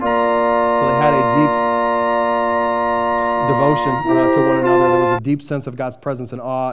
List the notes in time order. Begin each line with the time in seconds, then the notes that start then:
0.00 A#3 F4 D5 A#5
4.04 E4 G4 C5
4.61 F4 A5